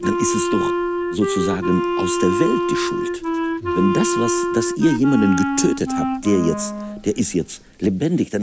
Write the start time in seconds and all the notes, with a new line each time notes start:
0.00 F4
1.18 G4
1.59 F4
3.20 E4
3.62 F4
4.78 D#4
5.00 C#4
5.83 C4
6.20 G#3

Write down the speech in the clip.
Dann ist es doch sozusagen aus der Welt die Schuld. Wenn das, was, dass ihr jemanden getötet habt, der jetzt, der ist jetzt lebendig, dann